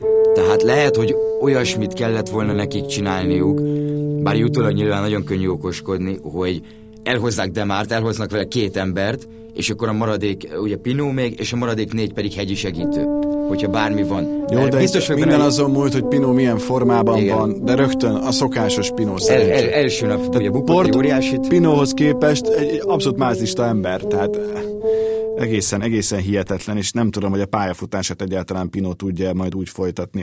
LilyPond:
\new Staff \with { instrumentName = "tuba" } { \time 4/4 \tempo 4 = 75 a2 fis4 cis4 | d2 a2~ | a1~ | a1 |
d'2 cis'4 d'4 | b4 g4 c'4~ c'16 b8. | a4 b4 c'4. b8 | a8 g8 fis4 gis4 a4 | }